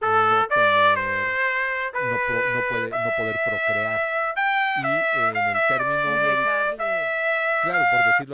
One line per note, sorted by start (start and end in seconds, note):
0.01 0.49 A4
0.50 0.96 D5
0.96 1.92 C5
1.93 2.90 B4
2.91 4.35 E5
4.35 4.83 G5
4.83 5.32 E5
5.34 5.54 F5
5.54 5.78 E5
5.78 6.75 D5
6.78 7.72 E5
7.72 8.21 F5